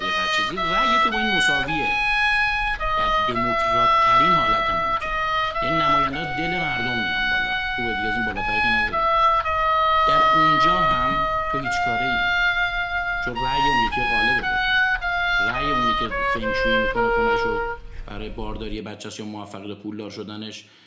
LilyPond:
\new Staff \with { instrumentName = "oboe" } { \time 4/4 \tempo 4 = 108 dis''4 e''4 fis''4 gis''4~ | gis''4 dis''4 e''2~ | e''4 dis''4 e''4 fis''4~ | fis''2. gis''4 |
e''4 dis''2.~ | dis''4 f''2. | ais''4 gis''4 fis''4 f''4 | dis''4 cis''8 c''4 ais'4. | }